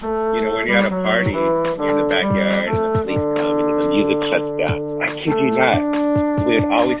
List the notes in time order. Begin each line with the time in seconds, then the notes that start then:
0.01 A3
0.67 G3
0.89 F#3
1.31 E3
1.77 D3
2.20 G3
2.65 A3
3.05 D3
5.25 A3
5.69 D4